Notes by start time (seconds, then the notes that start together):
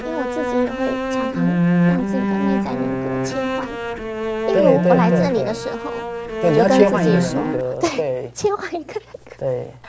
0.00 B3
0.67 C4
1.35 F3
1.99 G3
2.65 C3
3.31 C4
3.63 A#3
3.98 A3
4.63 F3
5.30 A#3
6.29 A3
6.62 G3
6.94 F3
7.26 D#3